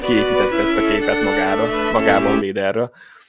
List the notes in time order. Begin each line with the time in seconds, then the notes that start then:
0.00 B3 F#4 B4 D5
0.50 C#4 E4 E5
0.73 A4
0.97 D4 F#5
1.46 A3 E5
1.71 B4
1.95 A2 C#4 A4
2.19 G4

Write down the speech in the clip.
kiépítette ezt a képet magára, magában Véderről,